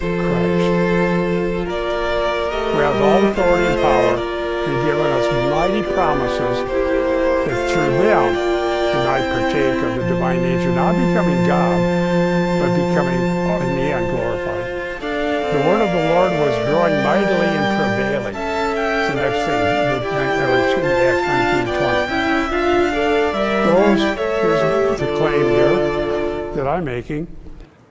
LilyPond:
<<
  \new Staff \with { instrumentName = "violin" } { \time 4/4 \tempo 4 = 72 c''2 d''4 dis''4 | f''8 dis''8 d''2. | c''4 f''8 g''2~ g''8 | a''1~ |
a''2 f''2 | g''2 a''8 g''8 f''4 | g''4 a''4 g''4 f''4 | e''8 f''16 g''16 e''4 d''2 | }
  \new Staff \with { instrumentName = "violin" } { \time 4/4 a'2 ais'2 | c''4 ais'2 g'4~ | g'4 c''4 d''4 c''4~ | c''1~ |
c''2 d''2~ | d''2 e''4 d''4~ | d''8 c''4 f''8 d''8 e''4 d''8~ | d''8 cis''16 d''16 cis''4 a'2 | }
  \new Staff \with { instrumentName = "viola" } { \time 4/4 f'2. g'4 | f'1 | e'4 f'2 e'4 | f'1~ |
f'2 a'4 ais'4~ | ais'2 a'2 | g'4 f'4. e'8 f'8 a'8 | ais'8 e'8 a'8 g'8 f'2 | }
  \new Staff \with { instrumentName = "cello" } { \time 4/4 f2 ais4 a8 g8 | a4 ais2 b4 | ais4 a4 ais4 c'4 | f1~ |
f4 f'4 d'8 c'8 ais8 a8 | g2 cis'4 d'4 | e'4 f'8 d'8 b8 cis'8 d'4 | g4 a4 d2 | }
>>